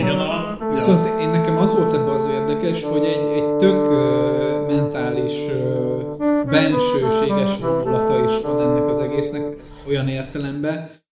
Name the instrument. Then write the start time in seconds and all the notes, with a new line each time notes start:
bassoon
0.00 F#3
0.28 G#3
0.59 A3
2.80 D3
6.18 D4
6.45 C#4
6.70 B3
7.01 A3
7.27 G3
7.60 E3
7.84 A3
8.42 D3